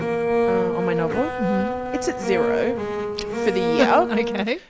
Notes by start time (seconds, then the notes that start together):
0.00 A#3
1.13 B3
2.23 A#3
2.77 G#3
3.32 A#3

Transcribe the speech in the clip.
uh, on my novel. Mm-hmm. It's at zero for the year. Okay.